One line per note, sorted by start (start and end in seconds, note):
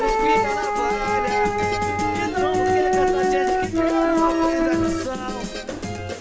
0.00 0.43 A4
0.43 2.28 G#4
2.30 3.68 F#4
3.71 5.09 E4